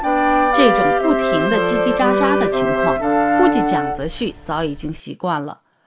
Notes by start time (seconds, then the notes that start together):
0.00 B3 D4 D5 G5
0.52 G4 F5
0.99 C4 C5 E5
1.50 F3 A4 D5
1.99 G3 G4 B4
2.50 C3 C5 E5
2.97 D3 D4 A4 F5
3.50 F#5